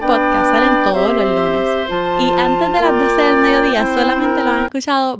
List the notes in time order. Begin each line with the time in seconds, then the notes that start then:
0.00 B3 D4 D5 G5
0.92 C4 G4 C5 E5
1.87 F3 F4 A5
2.77 A#3 D5 G5
3.75 C4 E4 C5
4.22 A#4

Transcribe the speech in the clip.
podcast salen todos los lunes y antes de las 12 del mediodía solamente lo han escuchado